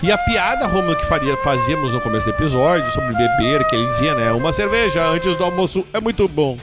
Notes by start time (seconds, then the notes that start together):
0.03 F5
0.63 D5
1.25 C5
1.87 D5
2.50 D#5
3.13 F5
3.42 D#5
3.73 D5
4.38 C5